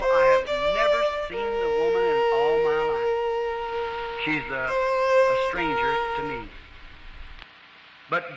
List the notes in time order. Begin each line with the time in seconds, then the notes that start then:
0.00 C5
0.46 D5
1.31 A#4
4.67 C5
5.56 A#4